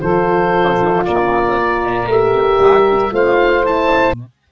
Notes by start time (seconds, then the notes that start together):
0.00 F3 F4 A4 C5
1.05 A#3 A#4 D5
2.06 A3 G4 E5
2.59 G3
3.11 A3 F4 C5 F5
3.63 E4 A5